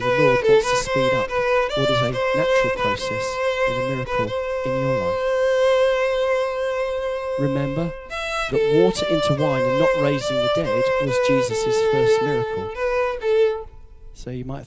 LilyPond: \new Staff \with { instrumentName = "violin" } { \time 4/4 \tempo 4 = 141 b'4 a'8 b'8 c''4 b'4 | d''4 c''4. b'8 c''4~ | c''4. b'8 c''2~ | c''1~ |
c''2. e''4 | a'4 d''4 c''2 | d''4 c''4 b'4 a'4~ | a'2 b'4 a'4 | }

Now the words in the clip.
the Lord wants to speed up what is a natural process in a miracle in your life. Remember that water into wine and not raising the dead was Jesus' first miracle. So you might